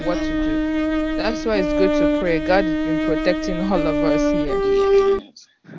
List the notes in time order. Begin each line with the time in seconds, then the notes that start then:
0.00 D#4
1.54 D4
2.24 D#4
3.73 D4
4.48 G4